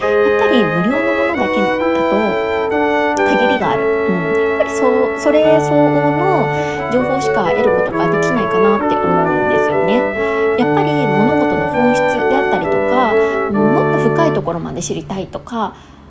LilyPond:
<<
  \new Staff \with { instrumentName = "trumpet" } { \time 4/4 \tempo 4 = 133 dis''2 e''4 fis''4 | g''2 fis''4 g''4 | e''1 | fis''1~ |
fis''8 e''8 d''8 cis''8 d''8 cis''4 a'8~ | a'8 d''4 e''2 fis''8~ | fis''2 g''4 fis''4 | e''2 d''2 | }
  \new Staff \with { instrumentName = "horn" } { \time 4/4 c''2 cis''4 b'4~ | b'4 a'2 b'4 | a'1~ | a'2.~ a'8 d''8 |
cis''8 b'8 a'8 gis'4 a'4 fis'8~ | fis'4. b'4 a'4.~ | a'2 b'4 fis'4 | b'4 a'8 g'8 fis'2 | }
  \new Staff \with { instrumentName = "trombone" } { \time 4/4 gis'2. fis'4 | e'2 d'2 | cis'1 | d'2. e'8 fis'8~ |
fis'8 b4 e'2 d'8~ | d'2~ d'8 cis'4 d'8~ | d'1~ | d'4 cis'4 a2 | }
  \new Staff \with { instrumentName = "tuba" } { \time 4/4 gis2 cis'4 dis'4 | e'4 cis'4 d'4 g4 | a1 | d2~ d8 d'8 cis'8 b8 |
a8 gis8 fis8 e4 a4 d'8 | c'8 b8 a8 g4 a4 d8~ | d4 d'8 cis'8 b4 a4 | g4 a4 d2 | }
>>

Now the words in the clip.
やっぱり無料のものだけだと限りがある、うん、やっぱりそそれ相応の情報しか得ることができないかなって思うんですよね。やっぱり物事の本質であったりとかもっと深いところまで知りたいとか